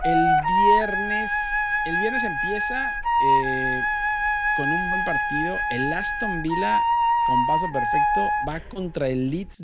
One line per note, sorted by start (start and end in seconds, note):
0.00 0.41 F#5
0.43 0.80 A#5
0.80 3.03 G#5
3.03 3.42 A#5
3.42 6.46 G#5
6.49 7.70 A#5
7.70 8.51 G#5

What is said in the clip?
el viernes, el viernes empieza eh, con un buen partido. El Aston Villa, con paso perfecto, va contra el Leeds